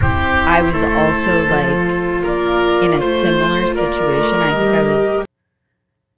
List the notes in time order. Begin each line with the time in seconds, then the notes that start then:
0.01 C4 E4 G4 C5
0.72 A3 A4
1.49 F3 F4
2.23 A#3 A#4 D5
2.99 A3 C5
3.74 A#3 A#4 D5
4.14 A3
4.48 G3 G4 D#5